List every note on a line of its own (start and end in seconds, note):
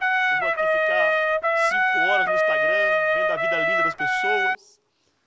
0.00 0.41 F#5
0.41 0.55 E5
0.56 1.41 D#5
1.42 1.70 E5
1.71 2.26 F#5
2.26 3.36 D#5
3.36 3.93 E5
3.98 4.55 F#5